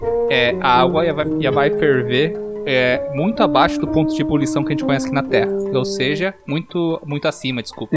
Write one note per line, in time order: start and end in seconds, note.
0.01 0.49 A#3
0.49 0.73 F#3
0.73 0.94 F3
0.94 1.18 F#3
1.21 1.43 D#3
1.43 2.87 G#3
2.90 3.36 C#4
3.36 3.84 D4
3.86 4.80 D#4
4.80 5.28 C4
5.29 6.23 G3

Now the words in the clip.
É, a água já vai, já vai ferver é, muito abaixo do ponto de ebulição que a gente conhece aqui na Terra. Ou seja, muito, muito acima, desculpa.